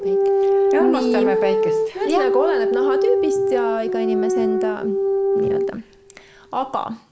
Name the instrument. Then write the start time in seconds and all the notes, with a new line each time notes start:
horn
0.00 G4
0.96 A4
1.96 G4
3.81 F#4
4.78 G4